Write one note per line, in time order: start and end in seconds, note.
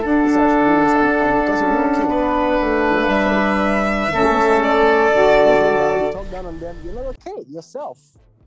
0.00 4.08 D4
0.00 1.56 D4
0.00 2.03 A4
0.00 3.09 F#5
1.59 2.08 C#4
2.08 2.58 B3
2.08 4.12 B4
2.60 3.07 A3
3.07 4.08 G3
3.07 4.61 E5
4.10 5.11 A3
4.10 5.11 C#4
4.10 6.16 A4
4.62 6.15 D5
5.11 6.12 D3
5.11 6.13 F#4